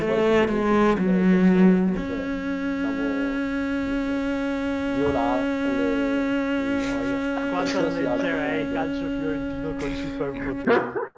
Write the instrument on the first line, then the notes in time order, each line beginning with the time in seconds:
cello
0.00 A3
0.48 G#3
0.98 F#3
1.96 C#4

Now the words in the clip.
puoi effettivamente uccidere le persone o comunque, diciamo, come dire, violarle Quanto leggerei calcio fiorentino con i superpoteri.